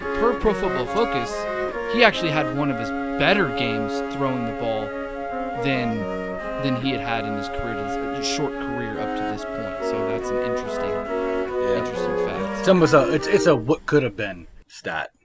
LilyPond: <<
  \new Staff \with { instrumentName = "flute" } { \time 4/4 \tempo 4 = 141 cis''4. dis''8 f''4 dis''4 | cis''4 dis''4 f''2~ | f''2.~ f''8 dis''8 | f''2 dis''2 |
f''1 | gis''4 fis''4 e''2 | dis''4 e''2 dis''4 | cis''2 b'4 ais'4 | }
  \new Staff \with { instrumentName = "viola" } { \time 4/4 gis'4 ais'8 c''8 cis''4 c''4 | ais'4 gis'2.~ | gis'1~ | gis'4 ais'2 gis'4~ |
gis'1~ | gis'2. fis'4~ | fis'4 gis'4 fis'2 | gis'4 ais'4 dis'8 f'8 g'4 | }
  \new Staff \with { instrumentName = "cello" } { \time 4/4 f'4 fis'4 gis'4. fis'8 | f'4 dis'4 cis'2~ | cis'1~ | cis'2. c'4 |
cis'1~ | cis'4 dis'4 cis'2 | b2 cis'4 b4~ | b4 ais4 b8 cis'8 dis'4 | }
  \new Staff \with { instrumentName = "bassoon" } { \time 4/4 cis'4 fis4 cis4 gis4 | ais4 c'4 cis'2 | cis2. cis'4~ | cis'8 c'8 ais8 gis8 fis4 gis4 |
cis1 | cis'4 c'4 cis'4 ais4 | b4 gis4 ais4 b4 | f4 g4 gis4 dis4 | }
>>